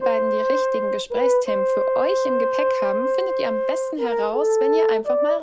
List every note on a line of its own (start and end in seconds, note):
0.00 1.08 C5
1.10 1.46 B4
1.46 3.98 C5
3.98 4.32 A#4
4.32 5.04 A4
5.04 5.40 D5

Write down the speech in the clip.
beiden die richtigen Gesprächsthemen für euch im Gepäck haben, findet ihr am besten heraus, wenn ihr einfach mal